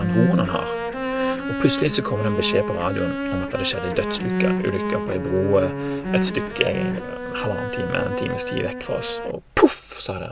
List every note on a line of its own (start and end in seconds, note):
0.00 0.44 F3
0.48 0.93 A#3
0.93 1.38 C4
1.38 1.85 C#4
1.87 2.80 G#3
2.81 3.51 C#4
3.52 3.72 C4
3.72 3.95 A#3
3.95 4.18 G#3
4.19 4.62 F#3
4.62 5.08 G#3
5.13 6.04 C#3
6.04 6.27 F#3
6.29 6.50 G#3
6.50 6.71 A#3
6.71 6.94 F#3
6.99 8.83 B3
8.83 9.30 A#3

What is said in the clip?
den roen han har. Og plutselig så kommer det en beskjed på radioen om at det hadde skjedd ei dødsulykke på ei bro eh, et stykke en halvannen time, en times tid vekk fra oss. Og poff, sa det.